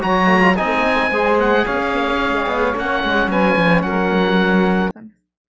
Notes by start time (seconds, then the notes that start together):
0.00 F#3 F#4 C#5 A#5
0.41 F4
0.56 C4 D#4 D#5 G#5
1.10 G#3 G#4 C5
1.39 F#5
1.64 C#4 C#5 F5
2.46 B3
2.75 A#3 C#4 F#5
3.03 G#3
3.27 F#3 B4 G#5
3.56 F3
3.81 F#3 A#4 F#5